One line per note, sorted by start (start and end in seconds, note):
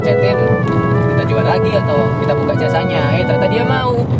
0.00 0.30 G#3
0.00 0.65 B3
0.00 0.33 B4
0.00 0.32 E5
0.30 0.62 F#3
0.30 0.62 A4
0.30 0.63 D5
0.62 1.27 E3
0.62 2.88 E4
0.62 1.26 G#4
0.62 0.94 C#5
0.94 1.26 D5
1.27 2.55 A3
1.27 2.56 A4
1.27 2.55 C#5
2.55 3.16 A#3
2.55 3.20 C#5
2.55 3.82 F#5
2.88 3.20 C#4
3.16 3.80 B3
3.16 3.82 D4
3.16 3.49 B4
3.49 3.81 A4